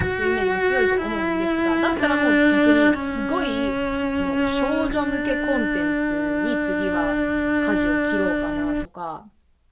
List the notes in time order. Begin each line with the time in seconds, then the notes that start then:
0.00 F#4
0.97 E4
1.99 D4
2.94 C#4
4.91 D4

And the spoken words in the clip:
いうイメージも強いと思うんですが、だったらもう逆にすごい、もう少女向けコンテンツに次は舵を切ろうかなとか、